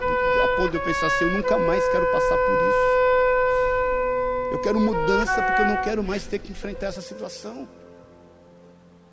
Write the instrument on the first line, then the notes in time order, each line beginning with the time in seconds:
oboe
0.00 B4
0.73 C#5
1.42 B4
4.92 A#4
5.25 F#4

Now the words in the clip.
a ponto de eu pensar assim: eu nunca mais quero passar por isso. Eu quero mudança porque eu não quero mais ter que enfrentar essa situação.